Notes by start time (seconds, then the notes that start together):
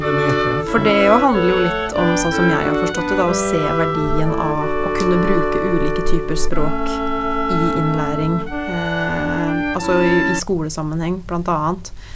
0.00 D4 F#4 A4 D5
0.63 C#4 E4 E5
0.97 B4
1.27 B3 A4 C#5 F#5
1.62 A3
1.91 B3 D4 D5 G5
2.27 C#4 E4 A4
2.59 D4 F#4 F#5
2.93 B3 D4 B4
3.25 G3 G4 E5
3.60 E3
3.89 A3 A4
4.24 E4 D5
4.55 D3 F#4
6.50 A3 C#4 E5
8.45 D4 F#5
9.47 G5
9.77 C#4 E4 A5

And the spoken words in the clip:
det begrepet, ja. For det jo handler jo litt om, sånn som jeg har forstått det, da, å se verdien av å kunne bruke ulike typer språk i innlæring. Uh, altså i, i skolesammenheng, blant annet.